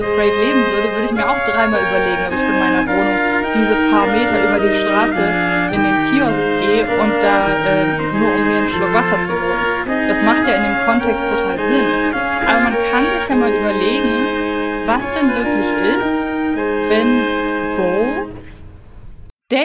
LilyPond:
<<
  \new Staff \with { instrumentName = "trumpet" } { \time 4/4 \tempo 4 = 105 dis''2 f''4 g''4 | gis''4 f''4 g''4 f''4 | dis''4 f''4 g''4 f''4~ | f''4 g''4 c''2~ |
c''16 cis''4 dis''4 f''4 g''8.~ | g''16 gis''4 f''4 g''4 gis''8.~ | gis''1 | g''4 gis''2. | }
  \new Staff \with { instrumentName = "oboe" } { \time 4/4 c''2 cis''2 | c''4 ais'2.~ | ais'4 gis'4 g'4 c''4 | ais'2~ ais'16 gis'4 a'8.~ |
a'16 ais'4 gis'2 ais'8.~ | ais'16 c''4 gis'4 cis''4 c''8.~ | c''2~ c''16 cis''8 b'16 ais'4~ | ais'4 c''2. | }
  \new Staff \with { instrumentName = "cello" } { \time 4/4 gis'2. ais'4 | dis'4 f'4 dis'4 d'4 | dis'4 d'4 dis'2 | d'4 dis'2~ dis'16 f'8.~ |
f'4~ f'16 dis'4 cis'4.~ cis'16~ | cis'16 dis'4 cis'8 f'8 ais'4 dis'8.~ | dis'2~ dis'16 f'4.~ f'16 | dis'1 | }
  \new Staff \with { instrumentName = "tuba" } { \time 4/4 gis2 cis'4 ais4 | c'4 d'4 dis'4 ais8 gis8 | g4 f4 dis4 gis4 | ais4 dis4~ dis16 gis4 f8.~ |
f16 ais4 c'4 cis'4 ais8.~ | ais16 gis4 cis'8 c'8 ais4 gis8.~ | gis2~ gis16 cis'8. d'4 | dis'4 gis2. | }
>>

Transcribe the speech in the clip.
Afraid leben würde, würde ich mir auch dreimal überlegen, ob ich von meiner Wohnung diese paar Meter über die Straße in den Kiosk gehe und da äh, nur um mir einen Schluck Wasser zu holen. Das macht ja in dem Kontext total Sinn. Aber man kann sich ja mal überlegen, was denn wirklich ist, wenn Bo, der